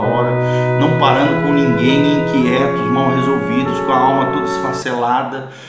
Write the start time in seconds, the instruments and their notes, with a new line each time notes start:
0.00 tuba B2, trombone D#4, horn F#4, trumpet B4
1.22 tuba E3, trombone E4, horn G#4
1.86 trombone D#4
2.42 tuba F3, trombone C#4, trumpet C#5
3.64 tuba F#3, trumpet A4
4.24 horn F#4